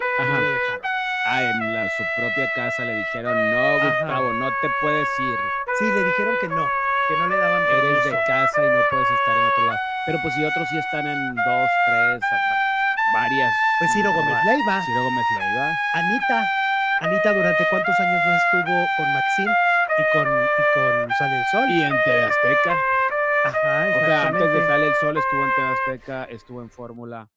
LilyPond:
\new Staff \with { instrumentName = "trumpet" } { \time 4/4 \tempo 4 = 74 b'4 fis''4 e''2 | dis''4 cis''2 b'4 | cis''4 d''4 e''8 d''8 cis''4 | fis''2 f''4 g''4 |
a''2 ais''4 gis''4 | g''4 dis''4 f''4 g''4 | f''8 dis''8 d''4 g''4 dis''8 d''8 | c''8 d''8 dis''4 d''4 c''4 | }